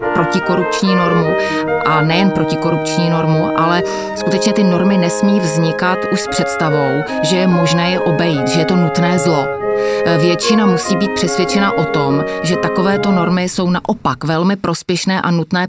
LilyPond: <<
  \new Staff \with { instrumentName = "trumpet" } { \time 4/4 \tempo 4 = 144 ais'4. c''8 d''4 dis''4 | f''4 g''2.~ | g''4 ais''4 gis''2~ | gis''2 dis''4 f''4 |
fis''4 gis''2. | fis''4 f''2 dis''4~ | dis''4 cis''4 dis''4 f''4~ | f''4 dis''2 f''4 | }
  \new Staff \with { instrumentName = "horn" } { \time 4/4 f'4 g'8 a'8 ais'2~ | ais'1~ | ais'2 c''2~ | c''2. cis''4~ |
cis''4 dis''4 cis''4 c''8. cis''16 | dis''4 cis''2 c''4~ | c''4 ais'4 gis'2 | ais'2 gis'2 | }
  \new Staff \with { instrumentName = "trombone" } { \time 4/4 d'4 dis'4 f'4 dis'4~ | dis'8 d'8 dis'2.~ | dis'1~ | dis'2 gis'2 |
ais'4 dis'4 f'4 dis'4 | gis'1~ | gis'4 f'8 fis'8 f'8 dis'8 cis'4~ | cis'2 c'4 gis4 | }
  \new Staff \with { instrumentName = "tuba" } { \time 4/4 ais2~ ais8 gis8 g8 dis8 | ais4 dis2. | dis'4 g4 gis2~ | gis2. cis'4 |
ais4 c'4 cis'4 gis4 | c'4 cis'4 cis4 gis4~ | gis4 ais4 c'4 cis'8 c'8 | ais8 gis8 fis4 gis4 cis4 | }
>>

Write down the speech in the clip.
protikorupční normu a nejen protikorupční normu, ale skutečně ty normy nesmí vznikat už s představou, že je možné je obejít, že je to nutné zlo. Většina musí být přesvědčena o tom, že takovéto normy jsou naopak velmi prospěšné a nutné